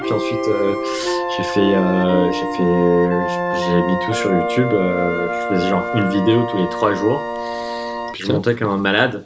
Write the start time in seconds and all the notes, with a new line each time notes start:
0.00 E4 G4 C5 C6
1.02 F4 A5
1.56 E4
2.05 D4 A#4 A#5
2.56 C4 C5
3.07 F3 A5
3.60 A#5
4.08 A#3 D5 F5
6.13 A#5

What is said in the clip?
Puis ensuite, j'ai fait, j'ai fait, j'ai mis tout sur YouTube. je faisais genre une vidéo tous les 3 jours je montais comme un malade.